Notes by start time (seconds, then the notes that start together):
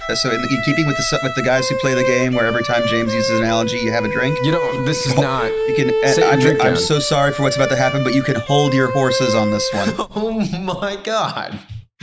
0.00 E5
1.50 C5
2.31 D5
3.06 C5
3.45 B4
5.36 A4
6.92 D5
8.46 C5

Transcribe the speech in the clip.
Uh, so, in, in keeping with the with the guys who play the game, where every time James uses an analogy, you have a drink. you know, this is oh, not. You can. Uh, Sit I'm, I'm so sorry for what's about to happen, but you can hold your horses on this one. Oh my god!